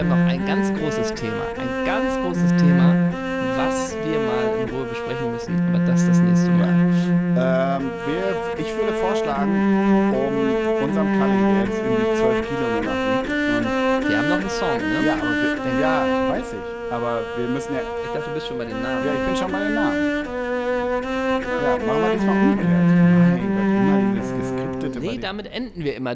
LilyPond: \new Staff \with { instrumentName = "cello" } { \time 4/4 \tempo 4 = 77 f8 g8 a8 ais8 c'4 f4 | c'4 a4 ais4 f4~ | f2 ais4 a4 | g4 a4 g4 a4 |
ais8 c'8 d'8 c'8 d'8 ais8 dis'8 d'8 | c'4 ais2. | c'4 d'4 b4 c'8 b8 | a8 g8 f4 g4 c4 | }